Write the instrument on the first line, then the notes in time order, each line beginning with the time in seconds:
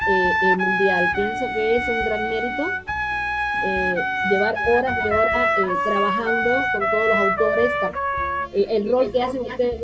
trumpet
0.00 A5
0.58 G#5
1.13 F#5
2.86 G#5
3.95 F#5
4.54 G#5
4.86 F#5
5.10 E5
5.67 C#5
6.25 F#5
6.80 E5
7.36 D5
7.93 C#5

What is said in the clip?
eh, eh, mundial. Pienso que es un gran mérito llevar horas de hora trabajando con todos los autores. el rol que hacen ustedes